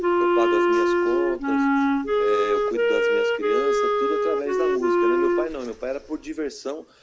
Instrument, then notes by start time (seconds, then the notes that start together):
clarinet
0.00 F4
1.39 C#4
2.04 G#4
2.74 A#4
3.39 G#4
4.44 F#4
4.79 F4